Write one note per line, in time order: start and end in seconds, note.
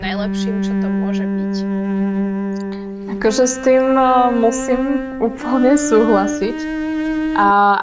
0.01 3.22 G3
3.24 5.39 C4
5.40 6.41 D4
6.41 7.49 D#4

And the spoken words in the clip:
najlepším, čo to môže byť. Akože s tým uh, musím úplne súhlasiť. A,